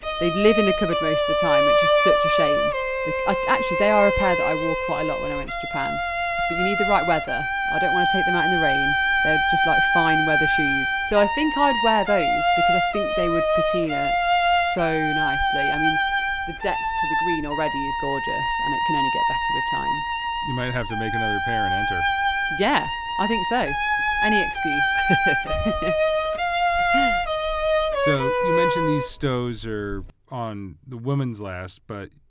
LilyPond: \new Staff \with { instrumentName = "violin" } { \time 4/4 \tempo 4 = 66 dis''4 d''2 c''4~ | c''2 f''2 | g''1~ | g''16 ais''4 f''4 dis''4 f''8.~ |
f''16 g''2 a''4 ais''8.~ | ais''2. g''4~ | g''4 ais''4 gis''4 g''4 | dis''4 f''4 dis''8. cis''16 b'4 | }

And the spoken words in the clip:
they live in the cupboard most of the time, which is such a shame. I, actually, they are a pair that I wore quite a lot when I went to Japan. But you need the right weather. I don't want to take them out in the rain. They're just like fine weather shoes. So I think I'd wear those because I think they would patina so nicely. I mean, the depth to the green already is gorgeous and it can only get better with time. You might have to make another pair and enter. Yeah, I think so. Any excuse. So you mentioned these Stows are on the women's last, but